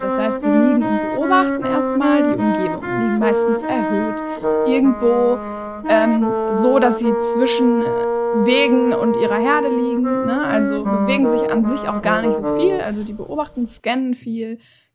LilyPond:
\new Staff \with { instrumentName = "bassoon" } { \time 4/4 \tempo 4 = 150 c'4 d'4 dis'4 cis'4 | c'4 d'4 dis'4 f'4 | ais4 dis'2 dis4 | gis2~ gis8 dis'4 a8~ |
a4. ais2~ ais8~ | ais1~ | ais4 c'4 cis'4 g4 | dis4 gis4 f8 dis8 d4 | }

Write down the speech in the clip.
Das heißt, sie liegen und beobachten erstmal die Umgebung, liegen meistens erhöht, irgendwo ähm, so, dass sie zwischen Wegen und ihrer Herde liegen, ne? also bewegen sich an sich auch gar nicht so viel, also die beobachten, scannen viel,